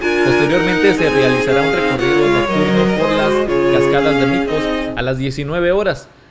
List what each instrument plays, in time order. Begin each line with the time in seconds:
0.00 cello D4, viola F4, violin A#4 G#5
0.48 viola D#4, cello D#4, violin F#5
0.96 cello C4, violin G#4 G#5
1.48 viola C#4, cello C#4, violin F5
1.73 cello C4, viola D#4
1.97 cello A#3, viola F4, violin C#5 F#5
2.21 cello G#3, violin F5
2.47 cello F#3, viola A#4, violin D#5
2.73 violin C5
2.87 violin A#4
2.97 cello G#3, viola G#4, violin C5
3.22 viola F#4
3.46 cello C#3, viola F4, violin G#4 C#5
3.96 cello C#4, viola C#4, violin F5
4.46 cello C4, viola D#4, violin D#5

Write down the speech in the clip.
Posteriormente se realizará un recorrido nocturno por las Cascadas de Micos a las 19 horas,